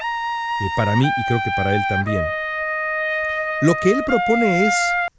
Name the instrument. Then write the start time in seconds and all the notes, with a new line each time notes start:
trumpet
0.00 A#5
1.02 G5
2.06 D#5
4.08 F5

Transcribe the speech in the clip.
eh, para mí y creo que para él también. Lo que él propone es